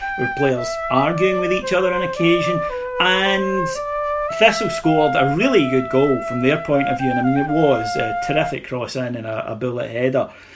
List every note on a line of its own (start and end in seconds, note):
0.00 0.53 G5
0.54 1.07 E5
1.07 1.61 D5
1.61 2.15 C5
2.15 2.69 D5
2.69 3.22 B4
3.24 3.75 C5
3.75 4.28 D5
4.28 4.81 E5
4.82 5.36 F5
5.38 6.71 E5
6.71 6.98 F5
6.98 7.23 G5
7.23 7.35 F5
7.35 7.47 G5
7.47 8.54 F5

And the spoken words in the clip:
With players arguing with each other on occasion, and Thistle scored a really good goal from their point of view. And I mean, it was a terrific cross in and a, a bullet header,